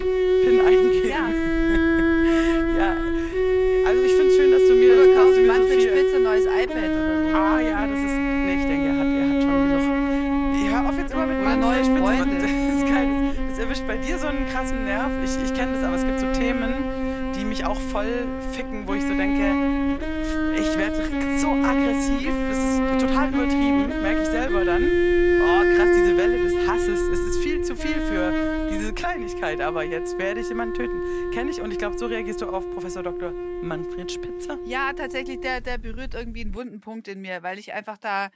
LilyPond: \new Staff \with { instrumentName = "viola" } { \time 4/4 \tempo 4 = 54 fis'4 e'2 fis'4~ | fis'2 dis'4 cis'4~ | cis'2 c'4 cis'4 | c'1~ |
c'4 cis'4 dis'4 cis'4 | c'4 cis'8 dis'8 f'2~ | f'4 dis'4 f'2~ | f'1 | }